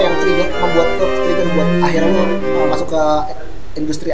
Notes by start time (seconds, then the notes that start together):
0.00 D#4 G4 A#4 G5
0.25 C5
0.49 B3 G#4 D5 F5
0.76 G4
0.98 C4 C5 D#5
1.21 D5
1.43 F3 D#5
1.49 G#4
1.71 F4
1.92 G3 D4 B4 D5
2.14 D#4
2.26 F4
2.39 C3 D#4 G4 C5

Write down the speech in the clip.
yang trigger membuat lo trigger buat akhirnya lo uh, masuk ke industri